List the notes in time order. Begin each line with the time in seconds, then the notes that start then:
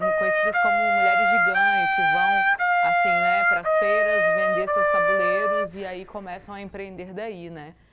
0.00 D#5
0.53 F5
1.54 G5
2.59 F5
3.63 D#5
4.66 D5